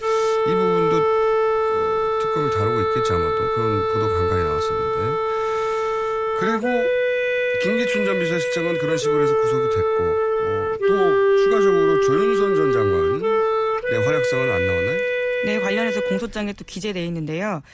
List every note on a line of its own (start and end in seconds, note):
0.00 6.60 A4
6.62 9.02 B4
9.02 10.80 A4
10.80 13.20 G4
13.20 13.80 A4
13.82 16.22 B4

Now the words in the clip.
이 부분도 어, 특검이 다루고 있겠지 아마도 그런 보도가 간간히 나왔었는데 그리고 김기춘 전 비서실장은 그런 식으로 해서 구속이 됐고 어, 또 추가적으로 조윤선 전 장관 의 활약성은 안 나왔나요? 네, 관련해서 공소장에 또 기재돼 있는데요.